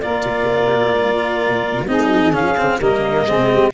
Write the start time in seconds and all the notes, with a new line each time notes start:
0.00 A#3 F4 A#4 D5
1.87 C4 D#4 G#4 D#5
2.32 C#4 F5
2.57 C4
2.78 G3 A#3 A#4 D#5
3.26 G#3 C4 G#4
3.50 G4